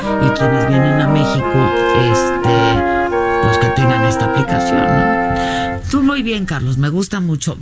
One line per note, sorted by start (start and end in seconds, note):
0.00 0.34 G3
0.00 0.35 D#4
0.00 0.38 A#4
0.00 1.38 D#5
0.35 0.70 D#3
0.35 0.69 C#4
0.35 0.71 G4
0.70 1.02 F3
0.70 1.40 C4
0.70 1.05 G#4
1.02 1.37 G3
1.02 1.37 A#4
1.37 1.70 G#3
1.37 3.77 F4
1.37 2.39 C5
1.37 2.41 G#5
1.70 2.04 A#3
2.09 2.41 C4
2.41 3.09 C#4
2.41 2.75 A#4
2.41 2.75 G5
2.75 3.09 G#4
2.75 3.09 F5
3.09 3.76 A#3
3.09 3.79 C#5
3.09 4.43 G5
3.76 4.45 C4
3.76 4.44 E4
3.76 4.13 C5
4.15 4.47 A#4
4.43 5.83 F3
4.43 5.81 C4
4.43 5.84 A4
4.43 5.80 F5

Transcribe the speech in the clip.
Y quienes vienen a México, este, pues que tengan esta aplicación, ¿no? Tú muy bien, Carlos, me gusta mucho.